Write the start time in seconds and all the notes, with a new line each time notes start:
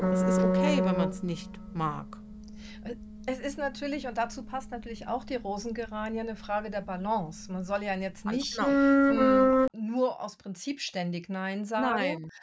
0.00 F#3
1.11 G#3
8.59 C#4
9.15 C4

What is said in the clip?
Das ist okay, wenn man es nicht mag. Es ist natürlich und dazu passt natürlich auch die Rosengeranie eine Frage der Balance. Man soll ja jetzt nicht, genau. hm, nur aus Prinzip ständig „Nein“ sagen, Nein.